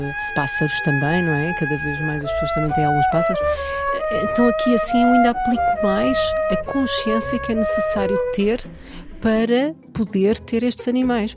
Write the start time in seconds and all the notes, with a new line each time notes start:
0.00 G#5
2.23 E5
2.68 F#5
3.11 E5
3.33 D5
3.56 C#5
3.98 D#5
4.86 F5
5.31 F#5
5.54 F5
5.75 D#5
6.65 C#5
7.53 D#5
7.96 B4